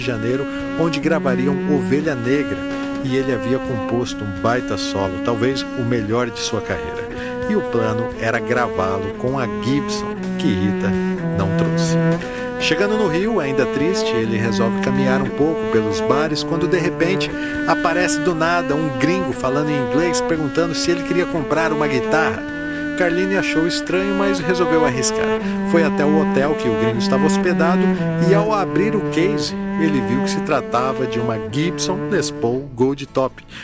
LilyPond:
\new Staff \with { instrumentName = "cello" } { \time 4/4 \tempo 4 = 59 cis'4 fis4 cis'4 c'4 | cis'2 ais4 b4 | a4 gis4 fis4 e4 | b4 a4 g4 a4 |
d4 d'4 c'4 b4 | cis'4 a4 d'4. cis'8 | b8 a8 g4 a8 g8 fis8 e8 | d4 g4 a4 d4 | }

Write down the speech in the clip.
Janeiro, onde gravariam Ovelha Negra, e ele havia composto um baita solo, talvez o melhor de sua carreira. E o plano era gravá-lo com a Gibson, que Rita não trouxe. Chegando no Rio, ainda triste, ele resolve caminhar um pouco pelos bares quando de repente aparece do nada um gringo falando em inglês perguntando se ele queria comprar uma guitarra. Carline achou estranho, mas resolveu arriscar. Foi até o hotel que o gringo estava hospedado e, ao abrir o case, ele viu que se tratava de uma Gibson Les Paul Gold Top,